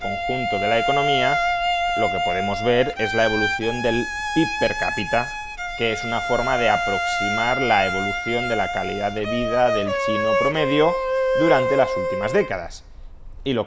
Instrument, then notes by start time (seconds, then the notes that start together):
violin
0.00 F5
2.95 G5
3.60 G#5
5.57 F5
9.23 D#5
9.87 C#5
10.55 C5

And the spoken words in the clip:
conjunto de la economía, lo que podemos ver es la evolución del PIB per cápita, que es una forma de aproximar la evolución de la calidad de vida del chino promedio durante las últimas décadas. Y lo